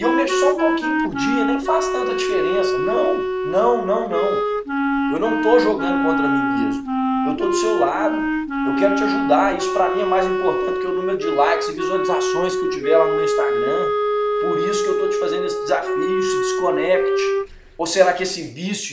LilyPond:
\new Staff \with { instrumentName = "clarinet" } { \time 4/4 \tempo 4 = 110 e'8 fis'8 e'8 dis'8 cis'4 fis'4~ | fis'2.~ fis'8 gis'8~ | gis'8 cis'4 dis'4 cis'4.~ | cis'8 c'4 f'4 dis'4 cis'8~ |
cis'4. fis'2~ fis'8~ | fis'8 gis'4 fis'2 gis'8~ | gis'1~ | gis'4 fis'2 g'4 | }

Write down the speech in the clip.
eu mexo só um pouquinho por dia, nem faz tanta diferença. Não, não, não, não. Eu não estou jogando contra mim mesmo. Eu estou do seu lado. Eu quero te ajudar. Isso para mim é mais importante que o número de likes e visualizações que eu tiver lá no meu Instagram. Por isso que eu estou te fazendo esse desafio, se desconecte. Ou será que esse vício